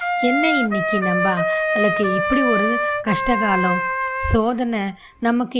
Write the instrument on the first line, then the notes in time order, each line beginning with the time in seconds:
trumpet
0.00 F5
0.70 D#5
1.01 D5
1.35 D#5
2.03 D5
3.06 C5